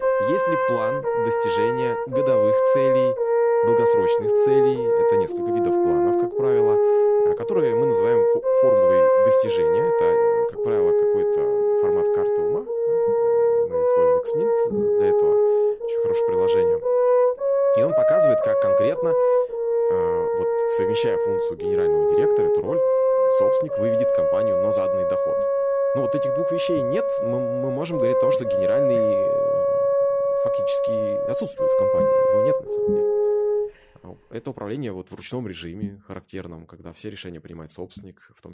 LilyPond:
\new Staff \with { instrumentName = "horn" } { \time 4/4 \tempo 4 = 57 c''4 ais'4 c''4 ais'4 | gis'8 ais'8 f'4 gis'4 ais'4 | c''4 ais'4 gis'2 | ais'4 b'8 ais'8 gis'4 ais'4 |
b'8 cis''8 dis''8 cis''8 b'8 ais'4.~ | ais'8 gis'4 c''4 cis''4.~ | cis''2~ cis''8 c''8 cis''4~ | cis''2 c''4 gis'4 | }